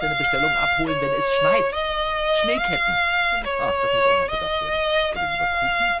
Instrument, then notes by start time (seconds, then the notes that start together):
violin
0.00 F5
0.86 C#5
1.72 D#5
2.57 F5
3.44 C#5
4.28 D#5
5.15 F5